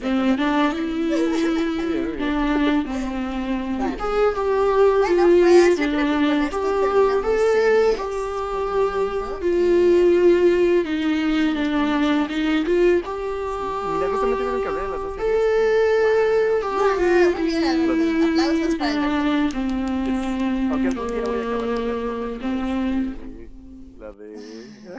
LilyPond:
\new Staff \with { instrumentName = "viola" } { \time 4/4 \tempo 4 = 83 c'8 d'8 e'2 d'4 | c'4. gis'8 g'4 f'4 | d'4 g'4 a'4 g'4~ | g'4 f'2 dis'4 |
d'4 dis'8 f'8 g'2~ | g'4 a'2 g'8 f'8 | e'2 d'4 c'4~ | c'4 ais2 c'4 | }